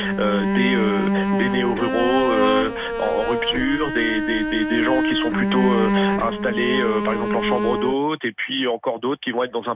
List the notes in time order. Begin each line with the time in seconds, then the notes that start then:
0.00 G3
1.79 C4
2.66 A#3
3.58 D#4
5.31 G3
6.21 G#3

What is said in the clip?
euh, des, euh, des néo-ruraux en, en, rupture, des, des, des, gens qui sont plutôt installés, par exemple en chambre d'hôte, et puis encore d'autres qui vont être dans un